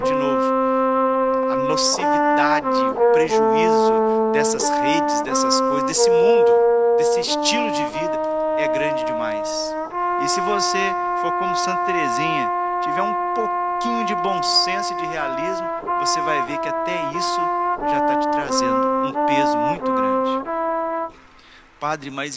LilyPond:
\new Staff \with { instrumentName = "trombone" } { \time 4/4 \tempo 4 = 91 c'2. d'4 | c'8 ais8 a2 d'4 | c'4 ais2 d'4 | dis'2. f'4~ |
f'1~ | f'2. e'4 | f'4 e'4 f'4 d'4 | c'4 d'4 c'4 e'4 | }